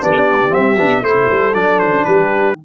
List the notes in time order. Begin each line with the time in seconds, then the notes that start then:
0.00 B3 D4 G4 D5
0.49 C4 E5
0.76 B3 D4
1.01 A3 E4 A4 C5
1.30 G3
1.53 F#3 D4 D5
1.79 C5
2.04 G3 G4 B4